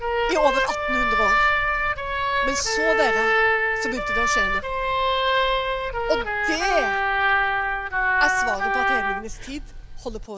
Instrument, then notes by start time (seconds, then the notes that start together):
oboe
0.00 A#4
0.35 C5
0.68 D5
1.96 C#5
2.64 A4
3.96 D5
4.62 C5
5.93 A#4
6.25 G#4
6.59 G4
7.90 F#4
8.58 G4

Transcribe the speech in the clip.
i over 1800 år. Men så, dere, så begynte det å skje noe. Og det er svaret på at hedningenes tid holder på